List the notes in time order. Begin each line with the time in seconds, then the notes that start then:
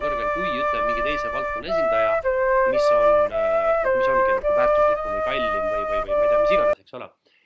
0.00 D5
1.67 E5
2.23 C5
2.72 D5
3.31 E5
3.84 C5
4.43 D5
4.95 D#5
6.07 D5